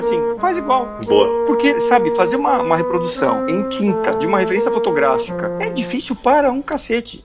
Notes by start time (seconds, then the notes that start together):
0.00 A#3
0.36 G#3
1.05 A#3
2.43 B3
3.14 C4
3.85 A3
4.54 A#3
5.27 F3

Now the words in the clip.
assim: faz igual. Boa. Porque, sabe, fazer uma, uma reprodução em tinta de uma referência fotográfica é difícil para um cacete.